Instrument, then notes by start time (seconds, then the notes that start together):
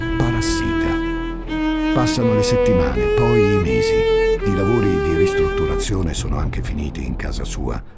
violin
0.00 E4
1.48 D#4
2.20 B3
2.94 G#4
3.66 A4
4.39 G4